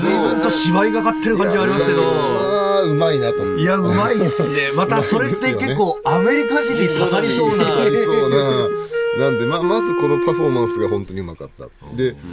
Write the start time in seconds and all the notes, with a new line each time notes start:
0.00 D#4
1.38 G#4
6.03 A#4
7.43 G#4
8.89 A#4
9.59 F4